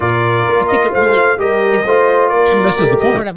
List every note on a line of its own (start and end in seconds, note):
0.00 0.46 A#2
0.00 1.37 F4
0.00 0.90 A#4
0.00 0.67 D5
0.47 0.93 A#3
0.67 0.90 D#5
0.90 1.37 A3
0.90 1.36 C5
0.90 1.39 F5
1.37 1.83 G3
1.37 1.84 G4
1.37 1.85 A#4
1.37 2.28 D#5
1.85 2.31 A3
1.85 2.77 F4
1.85 2.29 C5
2.28 2.77 A#3
2.28 3.21 A#4
2.28 2.98 D5
2.77 3.01 A3
2.77 3.22 G4
2.99 3.22 G3
2.99 3.22 D#5